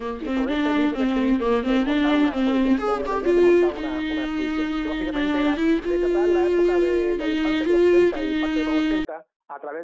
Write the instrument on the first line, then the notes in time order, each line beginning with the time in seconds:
viola
0.00 A#3
0.25 C4
0.48 D4
0.94 C4
1.40 A#3
1.63 C4
1.86 D4
2.32 C4
2.78 G#4
3.06 G4
3.24 F4
3.77 D#4
5.12 D4
5.56 E4
5.85 F4
7.19 D#4
7.65 F4
8.15 D#4